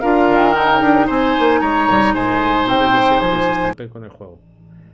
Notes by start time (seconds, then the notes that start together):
0.00 D4 F4 A#4 F5
0.54 D#4 G5
0.80 D4
1.06 C4 C5 G#5
1.38 A#3
1.60 G#3 C#5 A#5
1.90 G3
2.14 G#3 C5 G#5
2.65 C4 G5
3.20 F3 G#5